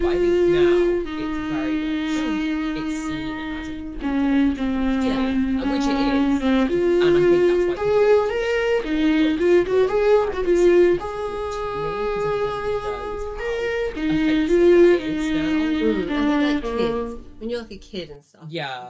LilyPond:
\new Staff \with { instrumentName = "viola" } { \time 4/4 \tempo 4 = 112 f'2 dis'2~ | dis'2.~ dis'8 cis'8~ | cis'8 c'2 cis'4. | c'8 f'2 gis'4 ais'8~ |
ais'8 dis'4 f'8 fis'8 gis'8. fis'16 f'8~ | f'8 gis'2.~ gis'8~ | gis'4 ais'4 dis'4 f'4 | dis'2 d'4 ais4 | }